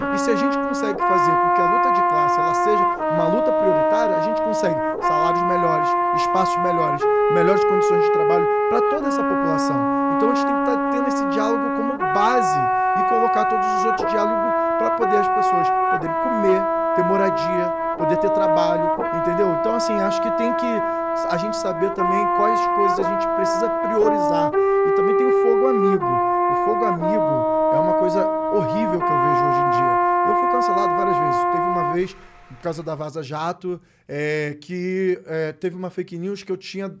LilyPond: \new Staff \with { instrumentName = "trombone" } { \time 4/4 \tempo 4 = 60 cis'4 f'2 dis'4~ | dis'4 f'2 gis'4~ | gis'4 cis'2. | fis'2 e'4 fis'4 |
e'2 dis'4 e'4~ | e'2 f'4 e'4 | d'8 g'4. f'4 dis'4~ | dis'4 f'2. | }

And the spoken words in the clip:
E se a gente consegue fazer com que a luta de classe ela seja uma luta prioritária, a gente consegue salários melhores, espaços melhores, melhores condições de trabalho para toda essa população. Então a gente tem que estar tendo esse diálogo como base e colocar todos os outros diálogos para poder as pessoas poderem comer, ter moradia, poder ter trabalho, entendeu? Então, assim, acho que tem que a gente saber também quais coisas a gente precisa priorizar. E também tem o fogo amigo. O fogo amigo é uma coisa horrível que eu vejo hoje em dia. Eu fui cancelado várias vezes. Teve uma vez, por causa da Vaza Jato, é, que é, teve uma fake news que eu tinha,